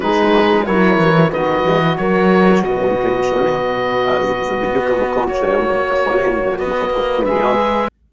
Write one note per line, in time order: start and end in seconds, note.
0.00 0.68 G#3
0.00 0.65 D#4
0.00 0.66 G#4
0.00 0.65 B4
0.65 0.97 F#3
0.65 1.30 E4
0.65 1.30 A#4
0.65 1.32 C#5
0.97 1.30 E3
1.30 1.64 D#3
1.30 7.25 F#4
1.30 1.96 B4
1.30 1.97 D#5
1.64 1.97 E3
1.97 2.64 F#3
1.97 2.64 A#4
1.97 2.63 C#5
2.63 4.61 B2
2.63 5.27 B4
2.63 5.27 D#5
4.64 5.28 B3
5.27 6.58 A#3
5.27 6.58 C#5
6.58 6.90 B3
6.58 7.88 B4
6.58 7.24 D#5
6.90 7.23 A#3
7.24 7.88 G#3
7.24 7.88 G#4
7.24 7.88 E5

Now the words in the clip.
נשימה וגם לחזות הידרדרויות של אירועים קליניים שונים, אז זה בדיוק המקום שהיום בבתי חולים, במחלקות פנימיות,